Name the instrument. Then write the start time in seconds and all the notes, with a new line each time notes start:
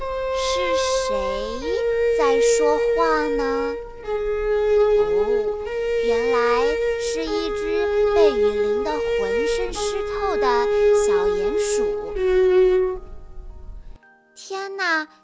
viola
0.00 C5
1.61 A#4
4.03 G#4
5.65 A#4
7.26 G#4
8.87 A#4
9.74 G#4
12.15 F#4